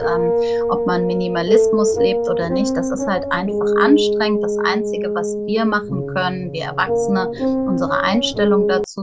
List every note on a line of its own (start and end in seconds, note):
0.00 1.46 A#3
1.46 1.95 A3
1.95 2.44 A#3
2.49 2.98 C4
2.98 3.45 C#4
3.45 5.89 G#3
5.89 6.86 C#3
6.86 7.35 A#3
7.39 7.85 C4
7.85 8.34 C#4
8.34 8.83 G#3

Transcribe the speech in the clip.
ähm, ob man Minimalismus lebt oder nicht, das ist halt einfach anstrengend. Das Einzige, was wir machen können, wir Erwachsene, unsere Einstellung dazu